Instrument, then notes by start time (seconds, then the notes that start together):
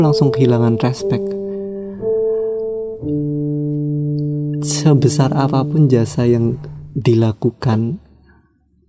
tuba
0.00 A3
0.98 G3
2.00 A3
3.02 D3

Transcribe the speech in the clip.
langsung kehilangan respect. Sebesar apa pun jasa yang dilakukan